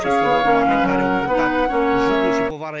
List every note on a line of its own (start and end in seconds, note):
0.00 0.23 C#4
0.00 0.41 G#4
0.00 0.64 C#5
0.00 0.86 F5
0.23 0.43 B3
0.43 0.65 A#3
0.43 1.26 C#4
0.67 0.82 G#3
0.67 0.87 B4
0.82 1.23 F#3
0.82 1.28 A#4
0.82 2.09 F#5
1.26 1.68 B3
1.26 1.68 D#4
1.26 1.68 B4
1.68 2.51 A#3
1.68 2.51 C#4
1.68 2.51 C#5
2.09 2.50 E5